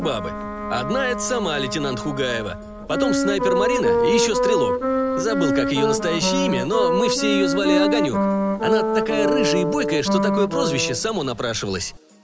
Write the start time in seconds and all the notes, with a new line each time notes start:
0.00 G#3
2.89 C#4
3.37 B3
3.82 A#3
4.30 B3
4.80 C4
5.25 C#4
5.74 A3
5.97 G#3
6.20 F#3
6.69 B3
7.15 C#4
7.62 D4
8.12 G3
8.58 A3
9.06 D3
10.04 G3
10.49 E3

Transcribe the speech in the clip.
бабы. Одна– это сама лейтенант Хугаева, потом снайпер Марина и еще стрелок– Забыл, как ее настоящее имя, но мы все ее звали Огонек. Она такая рыжая и бойкая, что такое прозвище само напрашивалось.